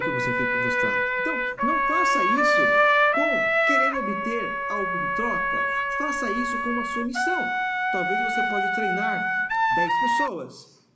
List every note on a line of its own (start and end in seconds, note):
0.00 1.57 B4
1.58 2.36 C#5
2.36 3.13 D5
3.13 3.92 E5
3.93 7.08 C#5
7.14 9.49 F#5
9.49 9.88 A5
9.88 10.27 A#5